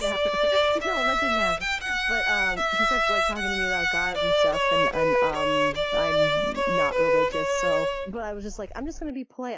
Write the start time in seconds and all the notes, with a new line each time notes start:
0.00 D5
0.81 E5
1.60 G5
1.81 F#5
2.56 E5
3.35 F#5
4.14 D5
4.53 C#5
4.92 B4
5.34 C#5
5.75 D5
6.54 C#5
6.91 B4
7.31 C#5